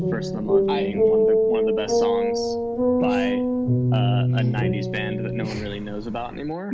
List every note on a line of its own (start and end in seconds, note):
0.00 0.45 F#3
0.47 0.93 G3
0.95 1.86 A3
1.87 2.76 A#3
2.76 3.67 B3
3.67 4.57 B2
4.61 5.52 F#3